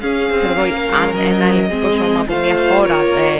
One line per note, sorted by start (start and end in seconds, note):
0.00 1.70 C#4
0.00 0.30 C#4
0.00 0.56 G#4
0.00 1.13 F5
0.30 0.58 C4
0.56 0.88 A#3
0.56 1.68 A#4
0.91 1.13 G#3
1.13 1.70 F#3
1.13 2.28 D#5
1.68 2.27 G#3
1.68 2.26 C4
1.68 2.25 G#4
2.26 2.85 A3
2.26 3.38 F4
2.26 2.83 C5
2.26 2.82 F5
2.82 3.38 A#3
2.82 3.38 A#4
2.82 3.38 C#5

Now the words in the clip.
ξέρω εγώ, αν ένα ελεγκτικό σώμα από μια χώρα ε,